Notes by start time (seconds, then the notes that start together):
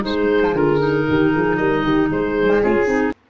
0.00 G#3 D#4 G#4 C5
0.53 D3 F4 A#4
0.79 D#4
1.08 D#3 G4
1.33 F3 G#4
1.56 G3 A#4 D#5
1.83 D#3 G4
2.10 G#3 G#4 C5
2.61 C#4 F4 G#4
2.86 C4 D#4